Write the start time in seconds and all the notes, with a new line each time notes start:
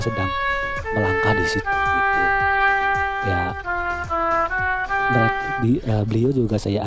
0.00 C#5
0.83 A4
1.64 G4
3.64 F4
4.08 E4
4.49 F#4
4.88 G4